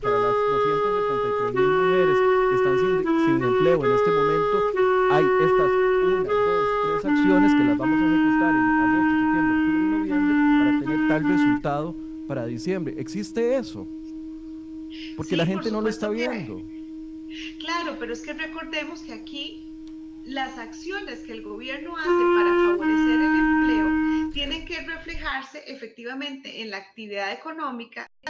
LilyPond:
\new Staff \with { instrumentName = "clarinet" } { \time 4/4 \tempo 4 = 79 gis'2 fis'2 | e'8 fis'8 gis'4~ gis'16 fis'4.~ fis'16~ | fis'16 gis'4 d'4 dis'4.~ dis'16~ | dis'4~ dis'16 d'4 dis'8 d'8 dis'8.~ |
dis'1~ | dis'1~ | dis'1~ | dis'4 f'4 dis'2 | }